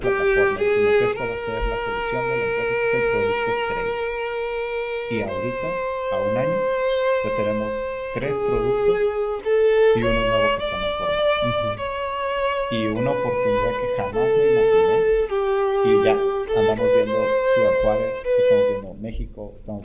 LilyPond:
\new Staff \with { instrumentName = "violin" } { \time 4/4 \tempo 4 = 102 g'4 gis'4 ais'2~ | ais'1~ | ais'4 c''2.~ | c''2 gis'2 |
a'4 cis''4 d''2 | cis''2 b'2 | a'2 g'2 | a'8 b'8 c''2 b'4 | }